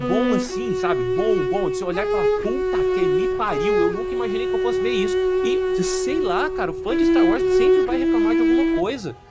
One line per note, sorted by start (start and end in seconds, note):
0.00 0.47 B3
0.49 1.93 F#4
1.93 2.42 G#4
2.44 3.42 F#4
3.46 3.93 G#4
3.93 6.88 F#4
6.89 7.36 E4
7.36 7.86 F#4
7.89 8.83 E4